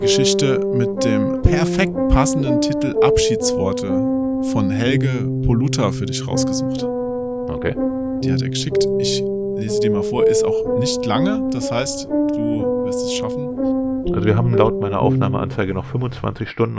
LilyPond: \new Staff \with { instrumentName = "tuba" } { \time 4/4 \tempo 4 = 124 g2 c'4 f4 | c'4 d'4 a4 b4 | c'2 c2~ | c4 c'4 b2 |
c'4 c4 g2 | gis4 a4 b4 c'4 | cis'4 d'4 b2 | c'4 f4 g4 c4 | }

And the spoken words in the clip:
Geschichte mit dem perfekt passenden Titel Abschiedsworte von Helge Poluta für dich rausgesucht. Okay. Die hat er geschickt. Ich lese dir mal vor. Ist auch nicht lange. Das heißt, du wirst es schaffen. Also wir haben laut meiner Aufnahmeanzeige noch 25 Stunden